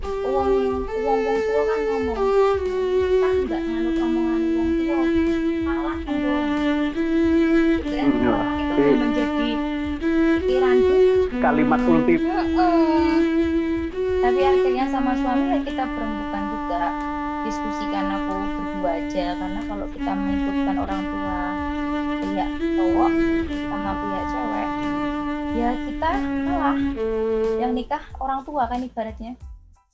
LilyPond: \new Staff \with { instrumentName = "viola" } { \time 4/4 \tempo 4 = 69 g'4 a'4. g'8 fis'4 | e'2. d'4 | e'4 d'2~ d'8 e'8 | fis'4 b4 e'2 |
fis'4 cis'4 d'2~ | d'2. cis'4 | d'2 e'4 d'4~ | d'2 cis'4 a4 | }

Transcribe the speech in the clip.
uang uang uang tua kan ngomong namanya nikah nggak nganut omongan uang tua salah tunggu Oke, mm, iya. itu udah menjadi pikiranku. Kalimat ultim mm -mm. tapi akhirnya sama suami ya kita berembukan juga. Diskusikan aku berdua aja. Karena kalau kita mengikutkan orang tua pihak cowok sama pihak cewek ya kita kalah. Yang nikah orang tua kan ibaratnya.